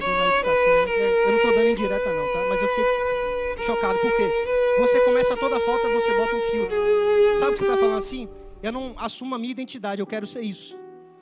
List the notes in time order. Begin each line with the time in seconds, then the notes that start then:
0.00 C#5
0.43 B4
0.85 A#4
1.77 B4
3.57 A#4
4.45 B4
5.34 A#4
6.69 G#4
7.59 G4